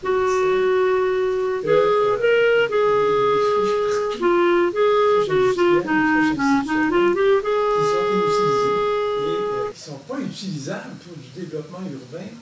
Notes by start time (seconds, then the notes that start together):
0.02 F#4
1.64 G#4
2.19 A#4
2.69 G#4
4.19 F4
4.72 G#4
5.27 F#4
5.54 F4
5.84 D#4
6.35 C#4
6.65 D#4
6.90 F4
7.14 G4
7.42 G#4